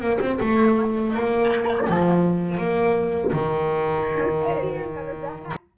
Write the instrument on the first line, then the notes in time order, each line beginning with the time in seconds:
double bass
0.00 A#3
0.20 C4
0.40 A3
1.14 A#3
1.88 F3
2.57 A#3
3.32 D#3